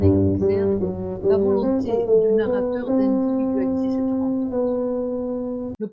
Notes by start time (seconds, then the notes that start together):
0.00 G2
0.40 G3
0.80 F#3
1.22 G3
1.62 C4
1.87 A#3
2.05 A3
2.45 B3
2.87 C4
4.51 B3